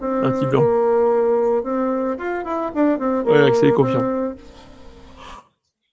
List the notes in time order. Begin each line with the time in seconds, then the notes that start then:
0.00 C4
0.55 A#3
1.63 C4
2.18 F4
2.44 E4
2.74 D4
2.99 C4
3.24 A#3
3.80 C4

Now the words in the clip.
un petit blanc. Ouais, Axel est confiant.